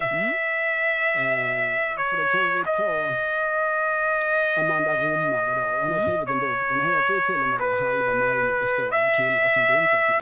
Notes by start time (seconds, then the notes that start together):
0.00 E5
1.97 C#5
2.65 D#5
6.26 C#5
7.59 B4
8.91 E5